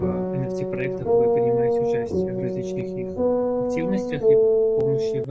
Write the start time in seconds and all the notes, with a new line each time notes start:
0.00 F#3
1.05 A#3
2.11 F#3
3.16 B3
4.20 A3